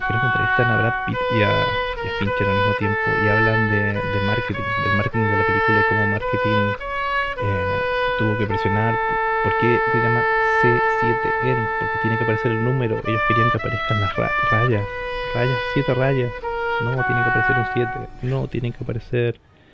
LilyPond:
\new Staff \with { instrumentName = "oboe" } { \time 4/4 \tempo 4 = 106 fis'2 b'4. ais'8 | b'4 a'2 b'4 | cis''4 a'2 b'4 | cis''4 b'2 a'4~ |
a'1~ | a'2. d''4 | e''4 d''4 b'2~ | b'4 ais'4 fis'2 | }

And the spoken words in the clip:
creo que entrevistan a Brad Pitt y a, Fincher al mismo tiempo y hablan de, de, marketing, del marketing de la película y cómo marketing eh, tuvo que presionar. ¿Por qué se llama C7N? Porque tiene que aparecer el número. Ellos querían que aparezcan las rayas. Rayas, 7 rayas. No, tiene que aparecer un 7. No, tienen que aparecer